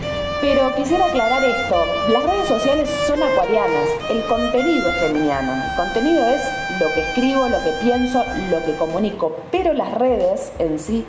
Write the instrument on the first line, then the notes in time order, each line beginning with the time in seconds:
violin
0.02 D5
0.89 D#5
1.14 F5
1.72 D5
2.26 D#5
2.84 D5
3.15 C5
3.42 A#4
4.00 D#5
4.57 F5
5.13 G5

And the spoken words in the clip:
Pero quisiera aclarar esto, las redes sociales son acuarianas, el contenido es geminiano, el contenido es lo que escribo, lo que pienso, lo que comunico, pero las redes en sí